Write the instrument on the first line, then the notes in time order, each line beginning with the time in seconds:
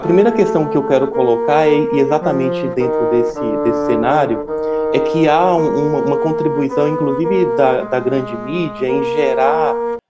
bassoon
0.01 A3
1.12 A#3
2.20 F3
2.77 D#3
3.33 D3
4.46 D#3
5.56 A#3
6.68 B3
7.22 A#3
7.78 G#3
8.86 A#3